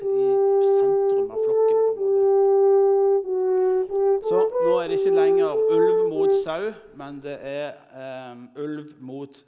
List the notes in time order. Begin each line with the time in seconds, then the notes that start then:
0.00 G4
1.32 A4
1.96 G4
3.23 F#4
3.89 G4
4.22 A4
4.51 B4
4.86 G4
5.50 A4
6.14 G4